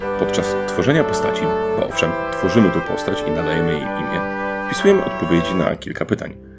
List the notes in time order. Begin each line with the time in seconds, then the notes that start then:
0.00 G3 B3 D4 G4
0.93 F#3 A3 A4
1.89 E3 E4 G4 C5
2.86 D3 D4 A4
3.36 F#4
3.80 G3 G4 B4
4.75 F#3 E4 C#5
5.24 E3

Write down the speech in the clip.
Podczas tworzenia postaci, bo owszem, tworzymy tu postać i nadajemy jej imię, wpisujemy odpowiedzi na kilka pytań.